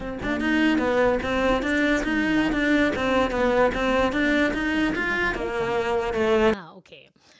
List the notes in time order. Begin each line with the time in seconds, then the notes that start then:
0.00 C4
0.22 D4
0.40 D#4
0.78 B3
1.22 C4
1.62 D4
2.03 D#4
2.52 D4
2.95 C4
3.30 B3
3.74 C4
4.12 D4
4.53 D#4
4.95 F4
5.34 A#3
6.13 A3